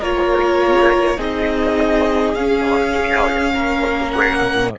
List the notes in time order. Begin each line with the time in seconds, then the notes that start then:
0.00 A#3 F4 A#4 C#5
1.16 C4 D#4 G#4 D#5
2.34 C#4 F5
3.53 A#3 A#4
4.12 F#5